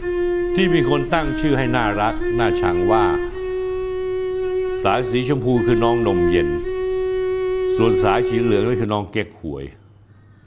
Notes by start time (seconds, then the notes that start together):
0.00 F4
1.09 D#4
2.20 F4
3.32 F#4
5.54 F4
6.63 F#4